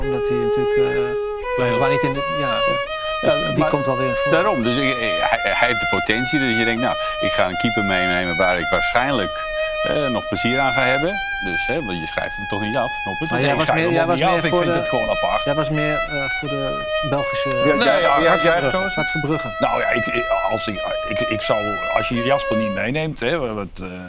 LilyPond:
\new Staff \with { instrumentName = "violin" } { \time 4/4 \tempo 4 = 84 gis'2 b'4 cis''4 | dis''4 cis''4. dis''4 f''8~ | f''8 fis''4 dis''4 f''4 fis''8 | f''8 dis''2 f''4 g''8~ |
g''8 gis''2.~ gis''8 | dis''2 e''8 fis''8 dis''4 | cis''4 e''4 fis''4 e''4~ | e''4 dis''4 e''4 cis''4 | }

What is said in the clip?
Omdat hij natuurlijk... weliswaar niet in de... Ja, dus Ja, die maar- komt wel weer in voor. Daarom, dus ik- ik- hij, hij heeft de potentie. Dus je denkt, nou, ik ga een keeper meenemen waar ik waarschijnlijk eh, nog plezier aan ga hebben. Dus, hè, want je schrijft hem toch niet af, Noppert? Maar jij ik was schrijf meer- jij was niet meer af. Ik voor vind de- het gewoon apart. Jij was meer eh, voor de Belgische... Had jij, ja, had jij Verbrugge. gekozen? Bart Verbrugge. Nou ja, ik, ik- als, ik, ik, ik zou, als je Jasper niet meeneemt, hè, wat eh,